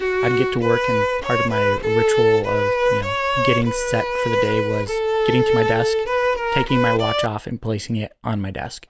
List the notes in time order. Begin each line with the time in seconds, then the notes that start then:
0.00 F#4
0.61 B4
1.23 C#5
1.49 B4
1.82 A4
2.44 B4
3.02 C#5
3.65 B4
4.87 A4
6.06 B4
6.36 A#4
6.68 B4
6.99 D5